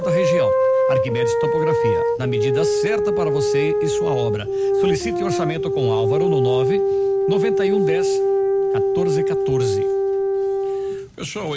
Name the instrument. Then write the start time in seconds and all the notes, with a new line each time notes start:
horn
0.00 C5
1.07 A#4
2.20 G#4
4.43 G4
4.99 F4
5.54 G4